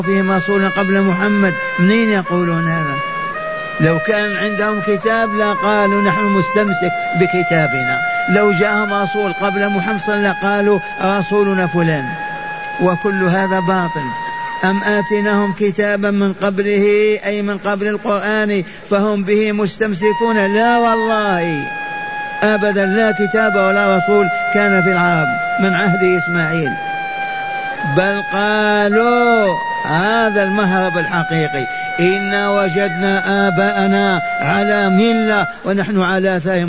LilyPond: \new Staff \with { instrumentName = "trumpet" } { \time 4/4 \tempo 4 = 54 cis''4 c''4 cis''4 dis''4~ | dis''8 cis''8 c''4 f''2 | g''4 gis''2. | ais''2 gis''2~ |
gis''2 ais''4 gis''4~ | gis''8 fis''8 f''2. | g''4 gis''4 f''8 ais''8 gis''4 | fis''2 f''2 | }